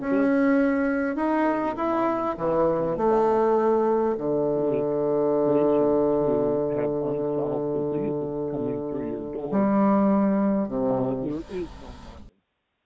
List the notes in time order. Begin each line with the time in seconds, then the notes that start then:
0.00 C#4
1.16 D#4
1.76 E4
2.37 E3
2.96 A3
4.18 D3
9.51 G3
10.68 C3